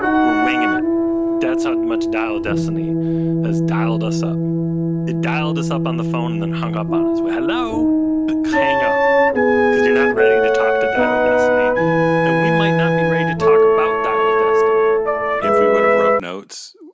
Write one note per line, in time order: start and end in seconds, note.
0.00 0.81 D#4
0.00 0.82 F#4
0.00 8.51 B4
0.00 0.80 F#5
0.80 2.43 E4
0.80 10.95 E4
0.80 8.51 G#5
2.47 6.87 E3
6.87 7.69 E4
7.71 8.52 D#4
8.51 9.33 C#4
8.51 9.32 C#5
8.51 9.32 A5
9.32 10.13 B3
9.32 10.14 G#4
9.32 10.15 G#5
10.13 10.94 A3
10.13 10.95 C#5
10.13 11.75 F#5
10.95 11.76 B3
10.95 11.76 D#4
10.95 13.37 B4
11.75 13.38 E3
11.75 16.20 E4
11.75 13.37 G#5
13.37 15.41 A3
13.37 15.39 A4
13.37 15.01 C#5
15.05 15.41 D5
15.41 16.20 G#3
15.41 16.20 B4
15.41 16.20 E5